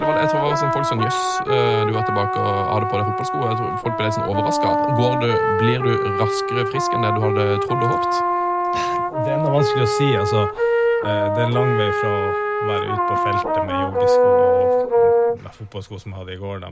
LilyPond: \new Staff \with { instrumentName = "trombone" } { \time 4/4 \tempo 4 = 125 dis'4 e'4 fis'4 gis'4 | fis'1 | e'4 d'2 a'4 | g'2 f'4 g'4 |
f'2. dis'4 | gis'2 ais'4 dis'4 | gis'2~ gis'8. fis'16 f'4 | dis'8 cis'8 b2 ais4 | }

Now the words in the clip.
Det var, jeg tror det var sånn folk sånn Jøss, eh, du er tilbake og hadde på deg fotballsko. Jeg tror Folk ble litt sånn overraska. Blir du raskere frisk enn det du hadde trodd og håpet? Det er enda vanskelig å si. altså eh, Det er en lang vei fra å være ute på feltet med joggesko og med fotballsko som jeg hadde i går, da,